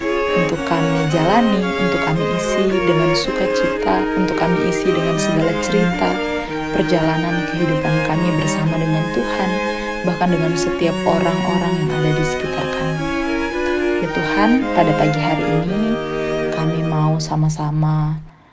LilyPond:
<<
  \new Staff \with { instrumentName = "violin" } { \time 4/4 \tempo 4 = 111 cis''4 fis''2 f''4 | dis''4 cis''4 c''4 ais'4~ | ais'4 dis''4 f''2 | g''2~ g''8 gis''8 ais''4 |
gis''1 | ais''2 fis''4 gis''4~ | gis''2 g''4 f''4~ | f''4 dis''2. | }
  \new Staff \with { instrumentName = "violin" } { \time 4/4 gis'4 cis''4 dis''4 cis''4 | c''4 ais'4 gis'2 | g'2 c''4 ais'4~ | ais'2 c''4 cis''4 |
c''2. cis''4~ | cis''2 dis''2 | cis''8 ais'8 b'8 ais'4. c''4 | ais'8 gis'8 g'2. | }
  \new Staff \with { instrumentName = "viola" } { \time 4/4 f'8 dis'8 cis'4 gis'2~ | gis'8 fis'8 f'4 dis'2~ | dis'2. d'4 | dis'1~ |
dis'2. f'4 | fis'1 | e'4 f'4 dis'2 | d'4 ais2. | }
  \new Staff \with { instrumentName = "cello" } { \time 4/4 cis'8 c'8 ais4 c'4 cis'4 | gis4 ais4 c'8 cis'8 dis'4~ | dis'4 c'8 g8 gis8 f8 ais4 | dis4 dis'8 d'8 c'8 ais8 gis8 g8 |
gis2. cis'4 | fis2 b4 c'4 | cis'4 d'4 dis'4 gis4 | ais4 dis2. | }
>>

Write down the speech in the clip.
untuk kami jalani, untuk kami isi dengan sukacita, untuk kami isi dengan segala cerita, perjalanan kehidupan kami bersama dengan Tuhan, bahkan dengan setiap orang-orang yang ada di sekitar kami. Ya Tuhan, pada pagi hari ini kami mau sama-sama